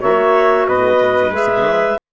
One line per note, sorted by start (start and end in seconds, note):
0.00 0.66 A#3
0.00 1.30 F#4
0.00 0.66 C#5
0.00 0.67 E5
0.66 1.30 B3
0.66 1.98 B4
0.66 1.33 D#5
1.30 1.96 G#3
1.30 1.96 G#4
1.30 1.98 E5